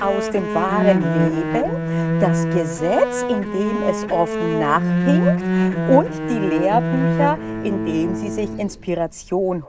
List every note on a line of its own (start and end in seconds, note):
0.00 0.33 A3
0.37 0.68 G#3
0.68 1.00 F#3
1.00 1.32 E3
1.32 1.64 D#3
1.64 2.77 E3
2.77 3.42 B3
3.43 4.08 G#3
4.10 4.74 A3
4.74 5.39 F3
5.39 5.72 F#3
5.73 6.06 E3
6.07 6.69 D#3
6.69 7.35 E3
7.35 8.66 A2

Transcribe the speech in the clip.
aus dem wahren Leben das Gesetz, in dem es oft nachhinkt, und die Lehrbücher, in dem sie sich Inspiration